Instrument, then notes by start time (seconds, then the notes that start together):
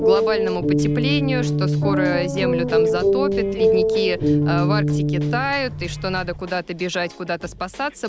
tuba
0.00 A3
0.61 D3
1.81 D4
2.11 C#4
2.40 B3
2.69 A3
3.00 G3
3.57 A3
4.20 D3